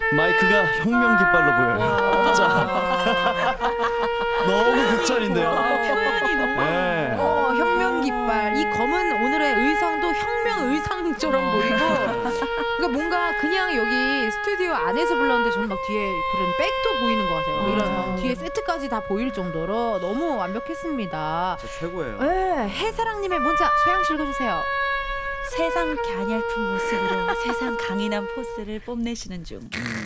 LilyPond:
\new Staff \with { instrumentName = "oboe" } { \time 4/4 \tempo 4 = 67 a'4 f'4 ais'4 c''4 | ais'2 gis'2 | ais'4 gis'2.~ | gis'8 c''4 ais'4 gis'4.~ |
gis'8 ais'4 c''2~ c''8~ | c''8 cis''2.~ cis''8~ | cis''2 d''4 cis''4~ | cis''8 b'8 ais'2. | }